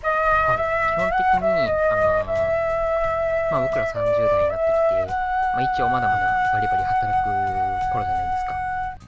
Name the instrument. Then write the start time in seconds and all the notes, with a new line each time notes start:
flute
0.03 D#5
0.56 E5
1.11 F#5
1.40 E5
1.66 D#5
2.26 E5
3.94 D5
4.49 E5
5.05 F#5